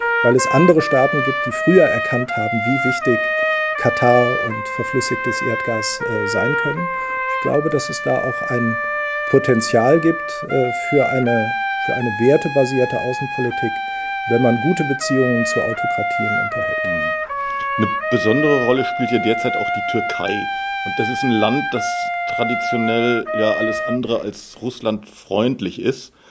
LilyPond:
\new Staff \with { instrumentName = "trumpet" } { \time 4/4 \tempo 4 = 80 ais'8 c''8 d''4 dis''4 f''4 | dis''4 d''4 c''2 | ais'4 c''4 d''2~ | d''2 f''4 g''4 |
gis''2 g''2 | dis''4 f''4 dis''4 cis''4 | dis''4 f''2 g''4~ | g''4 f''2 dis''4 | }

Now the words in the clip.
weil es andere Staaten gibt, die früher erkannt haben, wie wichtig Katar und verflüssigtes Erdgas äh, sein können. Ich glaube, dass es da auch ein Potenzial gibt äh, für, eine, für eine wertebasierte Außenpolitik, wenn man gute Beziehungen zu Autokratien unterhält. Mhm. Eine besondere Rolle spielt ja derzeit auch die Türkei. Und das ist ein Land, das traditionell ja alles andere als Russland freundlich ist,